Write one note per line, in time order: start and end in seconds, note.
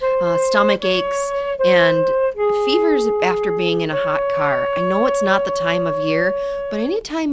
0.00 0.78 C5
0.79 1.57 C#5
1.57 2.34 C5
2.34 3.89 G#4
3.89 7.01 C#5